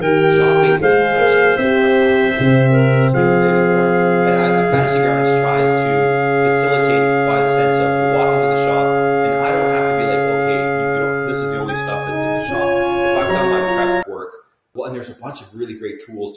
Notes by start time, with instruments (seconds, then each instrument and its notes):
0.00 tuba D#3, horn G4, clarinet A#4, trumpet G5
0.81 tuba G#3, horn G#4, clarinet C5, trumpet F5
1.18 tuba A#3
1.57 tuba C4, horn G4, trumpet E5
2.33 horn C4
2.39 tuba C3
2.71 clarinet A#4
3.12 tuba F3, clarinet G#4, trumpet F5
4.69 tuba C#3, horn C#4
11.67 trumpet G#5
12.08 horn D#4
12.48 tuba C#4, horn F4, clarinet C#5
13.24 tuba F#3, horn F#4, trumpet A#5
13.65 horn F4